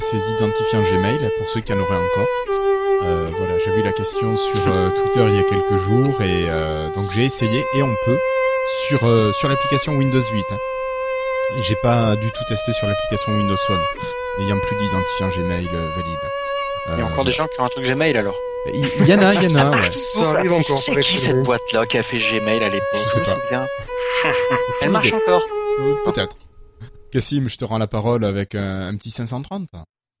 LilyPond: \new Staff \with { instrumentName = "violin" } { \time 4/4 \tempo 4 = 73 a'2 b'4 g'4 | a'4 g'2.~ | g'4 c''2 cis''4 | c''2. dis''4 |
cis''4 b'2 cis''4~ | cis''4 b'2.~ | b'2. cis''4~ | cis''4 b'4. a'8 gis'4 | }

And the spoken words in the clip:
ses identifiants Gmail, pour ceux qui en auraient encore. Euh, voilà, j'ai vu la question sur euh, Twitter il y a quelques jours et euh, donc j'ai essayé et on peut sur sur l'application Windows 8. Hein. J'ai pas du tout testé sur l'application Windows Phone, n'ayant plus d'identifiant Gmail valide. Il y a encore des gens qui ont un truc Gmail alors? Il y, en a, il y en a, ouais. Ça arrive encore. C'est qui cette boîte-là qui a fait Gmail à l'époque? Je sais pas. Elle marche encore. Euh, peut-être. Cassim, je te rends la parole avec un, un petit 530.